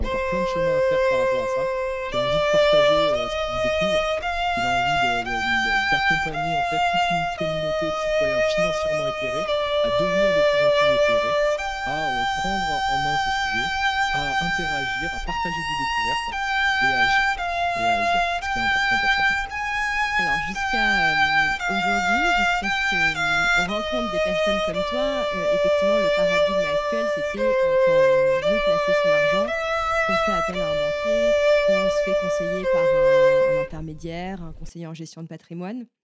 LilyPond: \new Staff \with { instrumentName = "violin" } { \time 4/4 \tempo 4 = 57 c''2 d''4 dis''4 | f''4 g''4 f''4 dis''4~ | dis''4 d''2 g''4~ | g''2~ g''8 ais''4 g''8~ |
g''8 f''4 g''4 gis''4 g''8~ | g''8 f''4 g''8 f''8 dis''4 d''8~ | d''2 c''4 d''4 | e''4 d''2 c''4 | }